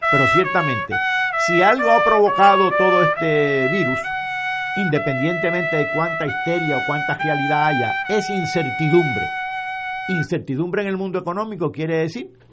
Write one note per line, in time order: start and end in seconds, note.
0.01 0.43 E5
0.43 0.88 C#5
0.91 1.32 F#5
1.32 1.77 E5
1.77 2.22 D5
2.26 2.70 C#5
2.70 3.15 D5
3.16 4.03 E5
4.03 4.93 F#5
4.94 6.27 E5
6.27 7.17 F#5
7.18 8.04 G5
8.04 10.28 F#5